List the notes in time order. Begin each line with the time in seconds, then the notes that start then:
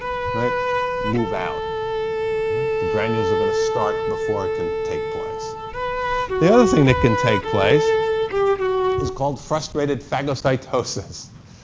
0.00 B4
1.17 A4
5.73 B4
6.29 F#4
6.85 B4
7.43 A4
8.31 G4
8.59 F#4